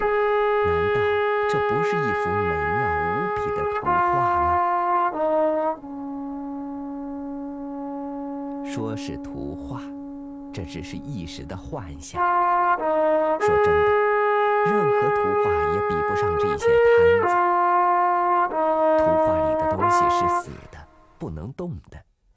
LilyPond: \new Staff \with { instrumentName = "trombone" } { \time 4/4 \tempo 4 = 94 gis'1~ | gis'2 f'2 | dis'4 cis'2.~ | cis'1~ |
cis'2. f'4 | dis'4 gis'2.~ | gis'2 ais'4 f'4~ | f'4 dis'2 f'4 | }